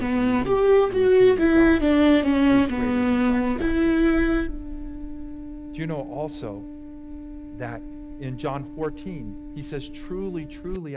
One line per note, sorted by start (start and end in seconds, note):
0.00 0.45 B3
0.45 0.90 G4
0.92 1.37 F#4
1.38 1.80 E4
1.80 2.23 D4
2.23 2.67 C#4
2.69 3.59 B3
3.60 4.47 E4
4.47 10.74 D4